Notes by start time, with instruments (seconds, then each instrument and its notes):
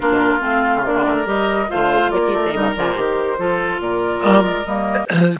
0.00 bassoon A#3, clarinet D4, oboe F4, flute A#4
0.39 bassoon A3, clarinet C4, flute F5
0.85 bassoon A#3, clarinet D4, flute D5
1.06 bassoon A3, oboe A#4
1.25 bassoon G3, clarinet G4, flute D#5
1.68 bassoon A3, clarinet F4, oboe C5, flute F5
2.10 bassoon A#3, oboe A#4, flute D5
2.32 bassoon A3
2.51 bassoon G3, clarinet D#4, flute D#5
2.75 bassoon F3, clarinet F4, flute D5
2.92 bassoon D#3, clarinet G4, flute C5
3.38 bassoon F3, clarinet F4, oboe A4
3.79 bassoon A#2, oboe A#4, flute D5
4.21 bassoon A#3
4.43 bassoon G#3
4.65 bassoon G3, clarinet A#3, flute D#5